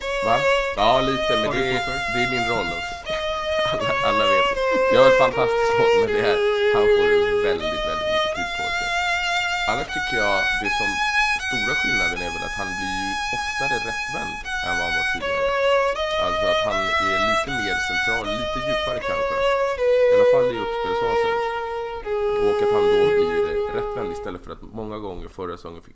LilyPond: \new Staff \with { instrumentName = "violin" } { \time 4/4 \tempo 4 = 79 cis''4 dis''4 f''2 | dis''4 cis''4 c''4 ais'4 | gis'2 dis''4 f''4~ | f''4 fis''4 gis''4 fis''4 |
gis''2. fis''4 | cis''4 dis''4 e''4 fis''4 | dis''4 cis''4 b'4 ais'4~ | ais'4 gis'2. | }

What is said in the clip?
Va? Ja, lite, men Party det är, pooper. det är min roll också. Alla, alla vet ju. Det var ett fantastiskt mål, men det är, han får väldigt, väldigt mycket tid på sig. Annars tycker jag det som stora skillnaden är väl att han blir ju oftare rättvänd än vad han var tidigare. Alltså att han är lite mer central, lite djupare kanske. I alla fall i uppspelsfasen. Och att han då blir eh, rättvänd istället för att många gånger förra säsongen fick